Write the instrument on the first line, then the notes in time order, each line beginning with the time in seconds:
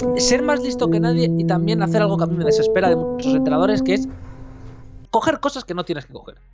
tuba
0.00 B3
0.80 E3
2.42 A3
2.84 B3
3.23 C4